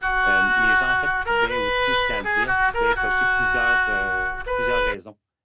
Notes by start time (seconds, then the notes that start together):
0.01 F#4
1.25 A#4
1.49 B4
2.24 G#4
2.47 F#4
2.74 A#4
2.95 F#4
4.46 B4